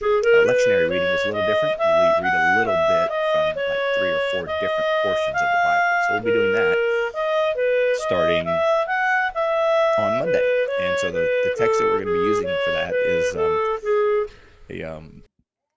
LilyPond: \new Staff \with { instrumentName = "clarinet" } { \time 4/4 \tempo 4 = 135 gis'8 ais'8 b'4 cis''4 dis''4 | e''4 fis''4 e''4 dis''4 | cis''2 dis''2 | f''2 ais'2 |
dis''4 b'4 dis''4 e''4 | fis''4 e''2 b'4 | cis''4 b'4 a'4 gis'4 | cis''4 b'4 a'4 gis'4 | }